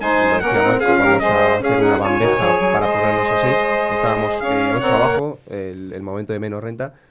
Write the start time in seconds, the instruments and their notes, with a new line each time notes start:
0.00 bassoon G#3, saxophone D#4, violin C5, trumpet G#5
0.39 bassoon A#3, saxophone C#4, violin A#4, trumpet F#5
0.56 saxophone D#4
0.62 bassoon C4
0.79 bassoon C#4, saxophone F4, violin G#4, trumpet F5
1.01 saxophone G4, violin A#4
1.18 bassoon G#3, saxophone G#4, violin C5, trumpet D#5
1.59 bassoon C#4, saxophone C#4, violin G#4, trumpet F5
1.79 saxophone D#4, trumpet F#5
2.01 bassoon C#3, saxophone F4, violin C#5, trumpet G#5
2.20 bassoon D#3, saxophone F#4
2.37 bassoon F3, saxophone G#4
2.59 bassoon F#3
2.80 bassoon G#3, violin C5, trumpet D#5
4.40 bassoon C#4, violin C#5, trumpet F5
4.80 bassoon C4, saxophone A#4, trumpet F#5
5.02 bassoon A#3